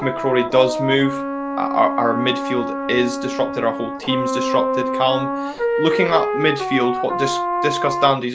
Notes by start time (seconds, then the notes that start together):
0.00 E4
0.50 D#4
0.98 C#4
4.07 C4
5.05 C#4
5.58 A#4
6.09 G#4
6.59 F#4
7.09 F4